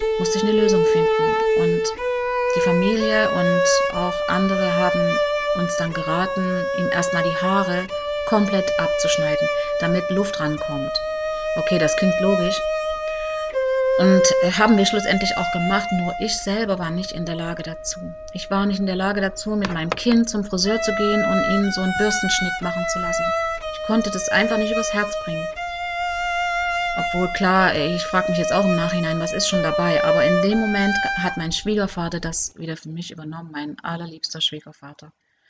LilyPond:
\new Staff \with { instrumentName = "violin" } { \time 4/4 \tempo 4 = 61 a'2 b'4 cis''4 | d''2 cis''2 | d''2~ d''8. dis''4~ dis''16~ | dis''4.~ dis''16 c''4 f''4~ f''16~ |
f''8. dis''2.~ dis''16~ | dis''4 e''4 fis''4 e''4 | dis''2 f''2 | dis''2 d''4 g''4 | }